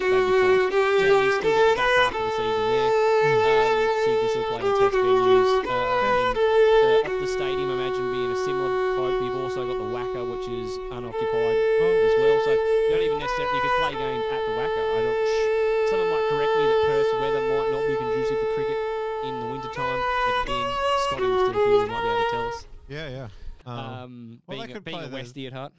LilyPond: \new Staff \with { instrumentName = "violin" } { \time 4/4 \tempo 4 = 85 fis'4 g'4 a'8 b'8 a'4~ | a'2~ a'8 g'8 fis'4 | b'4 a'4 fis'2~ | fis'2.~ fis'8. a'16~ |
a'2~ a'8. b'4 a'16~ | a'1~ | a'1 | b'4 cis''4 fis'8 gis'8 ais'4 | }